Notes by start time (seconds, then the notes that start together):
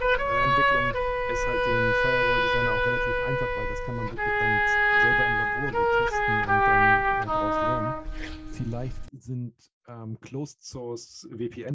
0.00 B4
0.18 C#5
0.94 B4
4.17 G#4
5.73 A#4
6.11 G#4
6.47 G4
7.25 D#4